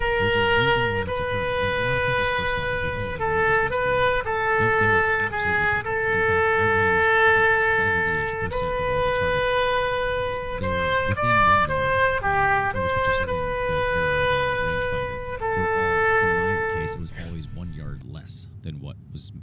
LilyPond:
\new Staff \with { instrumentName = "oboe" } { \time 4/4 \tempo 4 = 113 ais'2 b'2~ | b'2 a'4 b'4 | a'2 gis'4 a'4~ | a'1 |
b'1 | c''4 d''4 c''4 g'4 | c''4 b'2.~ | b'4 a'2. | }